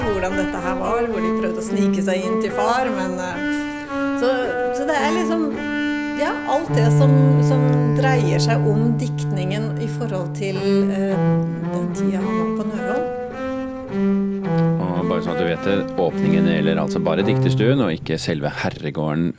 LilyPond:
\new Staff \with { instrumentName = "double bass" } { \time 4/4 \tempo 4 = 108 dis'8 d'8 c'8 ais8 a4 g4 | a8 b8 c'4 d'4 cis'4 | b4 a4 d'2 | d1~ |
d2. g4 | e4 f8 g8 a4 b4 | c'4 g4 e4 a8 b8 | c'4 g2 c4 | }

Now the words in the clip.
hvordan dette her var. Hvor de prøvde å snike seg inn til far. Men, eh, så, så det er liksom ja, alt det som, som, dreier seg om diktningen i forhold til eh, den tida han var på Nørholm. Og bare sånn at du vet det, Åpningen gjelder altså bare dikterstuen og ikke selve herregården